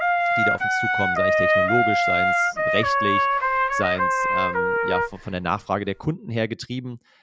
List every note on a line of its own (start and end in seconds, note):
0.00 0.57 F5
0.59 1.16 F#5
1.16 1.67 D#5
1.67 2.52 F5
2.56 2.83 D#5
2.83 3.39 C#5
3.40 3.68 C5
3.68 3.82 C#5
3.82 3.96 D#5
3.98 4.54 C5
4.54 5.10 A#4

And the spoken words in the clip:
die da auf uns zukommen, sei es technologisch, sei es rechtlich, sei es ähm, ja, von, von der Nachfrage der Kunden her getrieben.